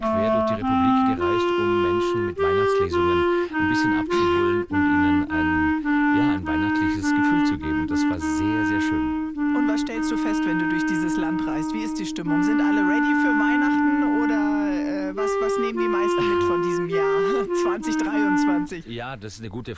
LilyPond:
\new Staff \with { instrumentName = "clarinet" } { \time 4/4 \tempo 4 = 103 a4 c'4 f'2 | g'4 f'4 dis'4 f'4 | d'4 dis'4 d'4 dis'4 | d'4 dis'8 d'8 dis'2 |
d'4 dis'2.~ | dis'4 d'2.~ | d'2 g'4 f'4~ | f'4 g'4 f'8 dis'8 d'4 | }